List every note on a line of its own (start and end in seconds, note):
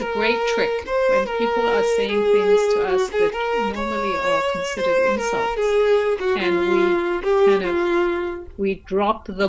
0.00 0.82 A#4
0.86 1.26 C5
1.26 2.08 A#4
2.08 2.87 G#4
2.87 3.08 F#4
3.12 3.32 G#4
3.32 3.73 A#4
3.75 4.77 C#5
4.77 5.17 C5
5.17 5.56 A#4
5.56 6.18 G#4
6.19 6.40 F#4
6.40 7.22 F4
7.23 7.63 G4
7.63 8.45 F4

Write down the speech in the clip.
a great trick when people are saying things to us that normally are considered insults and we kind of we drop the